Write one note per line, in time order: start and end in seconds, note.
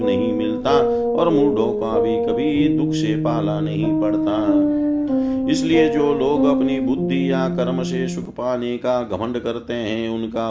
0.00 0.63 B3
0.67 1.27 A#3
1.27 1.90 G#3
1.91 2.54 A#3
2.55 3.81 D#3
3.82 4.45 D#4
4.45 5.07 D4
5.07 5.70 C4
5.72 6.34 A#3
6.34 6.96 C4
6.96 8.22 F3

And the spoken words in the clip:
नहीं मिलता और मूढ़ों का भी कभी दुख से पाला नहीं पड़ता। इसलिए जो लोग अपनी बुद्धि या कर्म से सुख पाने का घमंड करते हैं, उनका